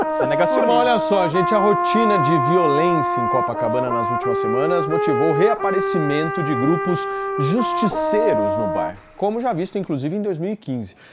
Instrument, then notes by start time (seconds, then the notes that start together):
trombone
0.00 D#4
1.33 F4
3.53 D#4
3.88 F4
4.22 G4
4.89 G#4
5.59 G4
7.57 F4
7.93 D#4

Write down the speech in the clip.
Você é negacionista. Turma, olha só, gente, a rotina de violência em Copacabana nas últimas semanas motivou o reaparecimento de grupos justiceiros no bairro, como já visto inclusive em 2015.